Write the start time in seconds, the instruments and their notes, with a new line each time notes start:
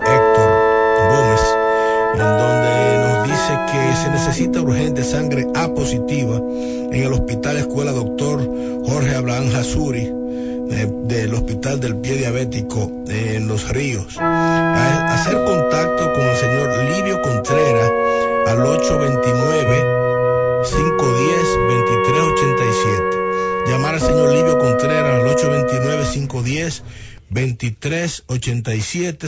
0.00 tuba A3, trombone E4, horn C#5, trumpet A5
2.17 trombone D#4, horn B4, trumpet F#5
2.73 tuba G#3
3.27 tuba F#3, trombone E4, trumpet G#5
3.79 tuba E3
4.35 tuba B3, trombone D#4, trumpet F#5
14.16 tuba E3, trombone E4, trumpet G#5
15.25 tuba B3, trombone F#4, trumpet D#5
17.45 tuba A#3, trumpet C#5, horn C#5
18.55 tuba B3, trumpet D#5
19.11 horn B4
19.38 horn A#4
19.64 tuba B2, horn B4
20.71 tuba F#3, horn A#4, trumpet C#5
23.99 tuba B3, horn B4, trumpet D#5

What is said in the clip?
Héctor Gómez, en donde nos dice que se necesita urgente sangre A positiva en el Hospital Escuela Doctor Jorge Abraham Hasuri del Hospital del Pie Diabético eh, en Los Ríos. A, hacer contacto con el señor Livio Contreras al 829 510 2387. Llamar al señor Livio Contreras al 829 510 2387.